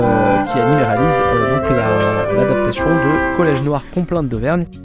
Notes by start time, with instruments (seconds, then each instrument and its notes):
0.00 bassoon G3, clarinet D4, oboe B4, flute G5
0.45 bassoon A3, clarinet A4, oboe C5, flute F5
0.94 bassoon B3, clarinet G4, oboe D5
1.38 bassoon C4, flute E5
1.61 clarinet A4, oboe C5
1.74 clarinet A#4
1.82 bassoon F3, clarinet A4, flute D5
2.27 bassoon G3, clarinet G4, oboe B4
2.50 clarinet F4
2.74 bassoon C3, clarinet E4, oboe G4, flute C5